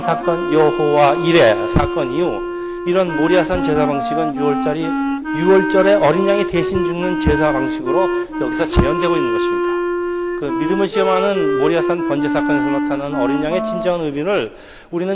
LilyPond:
\new Staff \with { instrumentName = "clarinet" } { \time 4/4 \tempo 4 = 138 ais8 f'2.~ f'8~ | f'2. dis'4 | cis'8 c'8 ais4 c'4 cis'4 | dis'2 f'4 fis'8 f'8 |
dis'2 f'4 dis'4 | f'1 | e'4 a'4 g'4 f'8 e'8 | d'2 cis'4 a4 | }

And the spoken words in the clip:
사건 여호와 이레 사건 이후 이런 모리아산 제사 방식은 6월절이 6월절에 어린 양이 대신 죽는 제사 방식으로 여기서 재현되고 있는 것입니다. 그 믿음을 시험하는 모리아산 번제 사건에서 나타나는 어린 양의 진정한 의미를 우리는